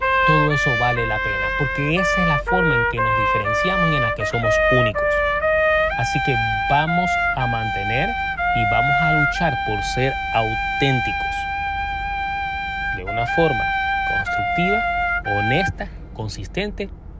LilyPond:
\new Staff \with { instrumentName = "trumpet" } { \time 4/4 \tempo 4 = 122 c''4 d''4 c''2 | d''4 ais'4 c''4 d''4~ | d''8 dis''16 f''16 dis''4 d''4 dis''4 | g''2 f''4 g''4~ |
g''4 f''2 g''4~ | g''1~ | g''2~ g''8 f''8 g''4~ | g''4 f''2 g''4 | }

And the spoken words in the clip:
Todo eso vale la pena, porque esa es la forma en que nos diferenciamos y en la que somos únicos. Así que vamos a mantener y vamos a luchar por ser auténticos de una forma constructiva, honesta, consistente